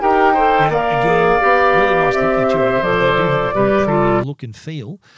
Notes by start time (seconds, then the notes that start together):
0.00 D#4 G4 A#4 G5
0.33 A4 C5
0.69 A#3 A#4 D5 F5
1.06 G#4
1.40 B3 G4
2.13 C4 E5
2.49 C5
2.81 F3 A4 D5
3.54 G3 G4 B4
3.86 F4 A4